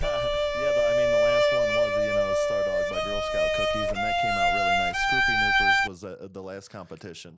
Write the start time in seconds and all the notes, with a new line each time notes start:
0.02 D5
2.92 D#5
3.95 F5
4.93 G5